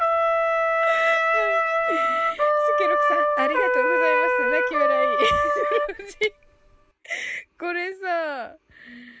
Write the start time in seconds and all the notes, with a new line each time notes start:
0.00 E5
2.38 D5
3.54 B4
4.73 D5